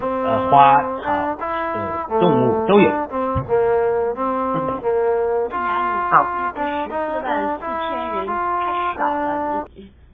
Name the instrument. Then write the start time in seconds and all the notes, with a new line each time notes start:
trombone
0.00 C4
1.03 D4
1.39 E4
2.08 A3
2.74 D4
3.09 C4
3.48 A#3
4.15 C4
4.81 A#3
5.50 F4
6.55 D4
6.90 D#4
7.25 D4
7.61 E4
8.27 F4
8.97 D4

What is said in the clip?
呃花草、呃动物都有，嗯，那雅鲁，好那这十四万四千人太少了，你你